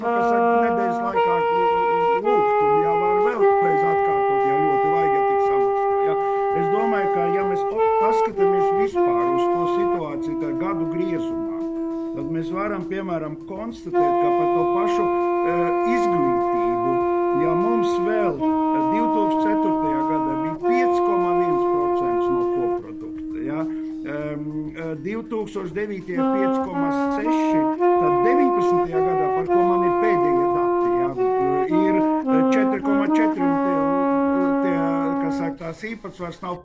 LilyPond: \new Staff \with { instrumentName = "saxophone" } { \time 4/4 \tempo 4 = 54 ais4 ais'4 gis'4 g'4~ | g'2. a'8 g'8 | f'4 e'2.~ | e'8 f'2.~ f'8~ |
f'8 dis'2 f'4.~ | f'8 dis'2. c'8 | cis'8 dis'8 f'4 fis'8 f'4. | fis'8 dis'8 c'8 cis'16 dis'16 cis'2 | }